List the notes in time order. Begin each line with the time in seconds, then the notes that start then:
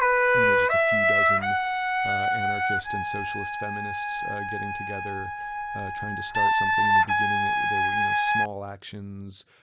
0.00 B4
0.69 E5
1.41 F#5
2.82 G#5
6.34 A5
7.07 G#5